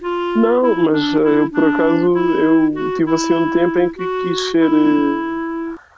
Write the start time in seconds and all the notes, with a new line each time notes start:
0.00 F4
0.59 E4
0.89 D4
1.21 E4
1.50 D4
2.11 E4
2.72 F#4
3.03 E4
3.95 F#4
4.57 E4